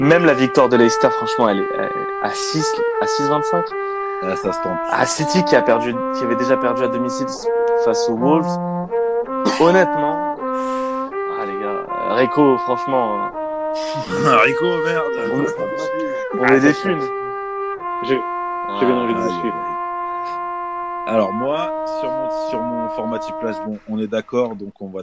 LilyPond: \new Staff \with { instrumentName = "trombone" } { \time 4/4 \tempo 4 = 81 g'4 a'4 g'4. a'16 ais'16 | a'4 g'4 e'4 d'4 | c'2 ais4 f4 | ais8 c'8 d'4 c'4 g'4 |
f'2 dis'4 ais'4~ | ais'4 c''4 g'2 | f'1~ | f'4 dis'2. | }